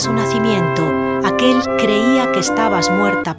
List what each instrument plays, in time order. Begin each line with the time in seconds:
0.00 tuba C3, trombone E4, horn G4, trumpet C5
0.84 tuba C4
1.25 trombone F4, trumpet D5
1.62 trombone G4, horn C5, trumpet E5
2.44 tuba D4, trombone F4, horn B4, trumpet F5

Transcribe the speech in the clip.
su nacimiento, aquel creía que estabas muerta